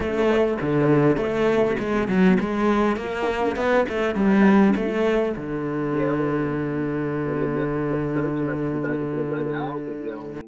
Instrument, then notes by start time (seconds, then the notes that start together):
cello
0.00 A3
0.61 D3
1.16 A3
1.79 G#3
2.07 F#3
2.40 G#3
2.96 A#3
3.55 B3
3.88 A3
4.14 G3
4.75 A3
5.36 D3